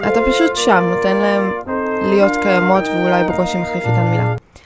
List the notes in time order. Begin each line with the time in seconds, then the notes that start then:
0.00 A3 F4 C5 F5
0.55 A#3 A#4 D5
1.66 C4 D#4 A4 C5
2.17 D4 F4 A#4 F5
2.74 D#4 G5
3.28 A#3 F5
3.82 A#2 D4
4.11 G#4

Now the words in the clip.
אתה פשוט שם, נותן להם להיות קיימות ואולי בקושי מחליף איתן מילה.